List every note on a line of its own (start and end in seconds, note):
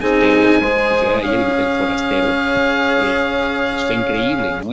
0.00 0.60 C4
0.00 0.62 D#4
0.00 0.61 G#4
0.00 1.22 G#5
0.60 1.22 G#3
0.60 4.63 G#4
0.60 1.23 C5
1.22 4.63 C#4
1.22 4.63 C#5
1.22 4.63 F5